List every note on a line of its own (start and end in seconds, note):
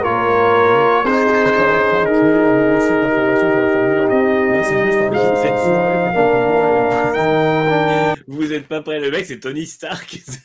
0.00 1.04 A#3
0.00 1.04 F4
0.00 1.02 A#4
0.00 1.05 C#5
1.04 1.54 C4
1.04 6.14 D#4
1.04 3.09 G#4
1.04 2.05 C5
1.57 2.06 C#4
2.05 4.10 D#4
2.05 4.08 A#4
3.10 5.13 G4
4.08 4.60 C4
4.08 5.10 D#5
4.60 5.09 G3
5.09 5.60 G#3
5.09 7.13 F5
5.15 6.13 C5
5.63 6.14 F3
6.13 7.16 A#3
6.13 7.14 D4
6.13 8.15 A#4
7.13 8.15 D#3
7.13 7.65 D#4
7.13 8.15 G5
7.69 8.15 D4